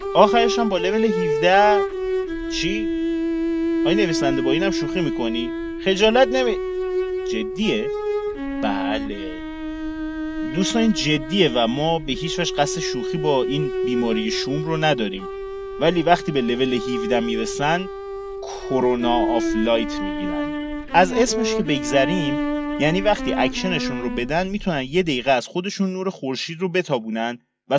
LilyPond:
\new Staff \with { instrumentName = "viola" } { \time 4/4 \tempo 4 = 79 g'4 a'4 g'8 fis'8 e'4~ | e'1 | fis'2 gis'4 cis'4 | dis'1 |
fis'1 | g'1~ | g'8 fis'8 e'4 d'4. c'16 b16 | a8 d'2 c'8 b4 | }